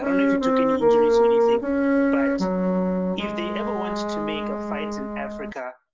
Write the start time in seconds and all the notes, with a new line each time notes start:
0.00 C#4
0.40 C4
0.80 A#3
1.61 C#4
2.39 F#3
3.17 G#3